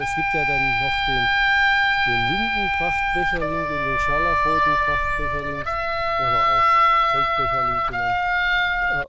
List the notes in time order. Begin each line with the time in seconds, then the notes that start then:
0.00 G5
3.40 D5
5.64 E5
7.92 F5